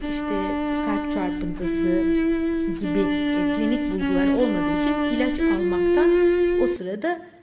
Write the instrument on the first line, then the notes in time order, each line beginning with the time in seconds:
viola
0.01 D4
1.62 E4
2.81 D4
3.99 C#4
4.39 D4
5.39 E4
5.57 F4